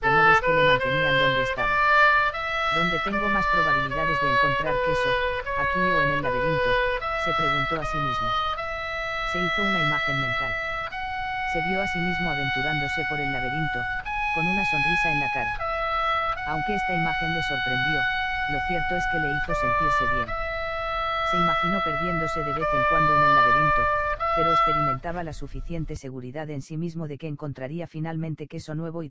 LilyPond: \new Staff \with { instrumentName = "oboe" } { \time 4/4 \tempo 4 = 77 a'8 b'8 c''4 d''4 e''4 | d''4 cis''4 b'4 cis''4 | b'4 e''4 dis''4 e''4~ | e''2 fis''2~ |
fis''2 gis''2 | e''4 fis''2.~ | fis''4 d''4 e''2~ | e''4 d''2 e''4 | }